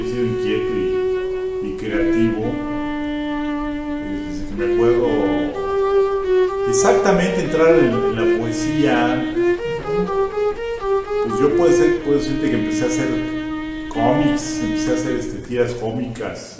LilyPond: \new Staff \with { instrumentName = "viola" } { \time 4/4 \tempo 4 = 125 fis'1 | e'4 d'2.~ | d'4. f'4 d'4 g'8~ | g'4 fis'8 g'4. ais'8 dis'8 |
f'8 g'8 f'8 dis'2 f'8 | ais'8 gis'8 g'8 gis'8 ais'8 g'8 gis'8 g'8 | f'4 dis'2.~ | dis'4 d'4 dis'2 | }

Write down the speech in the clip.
he sido inquieto y, creativo. Eh, Desde que me acuerdo, exactamente entrar en, en la poesía, pues yo puede ser, puede ser que empecé a hacer cómics, empecé a hacer este, tiras cómicas